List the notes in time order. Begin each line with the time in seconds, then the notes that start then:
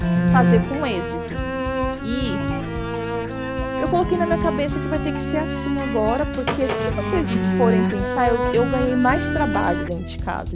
0.00 F3
0.64 A#3
1.33 C4
1.98 C#4
2.64 A#3
3.28 C4
3.96 G#3
4.62 C#4
6.59 A3
6.93 G#3
7.24 F#3
7.92 B3
8.56 C#4
8.88 D4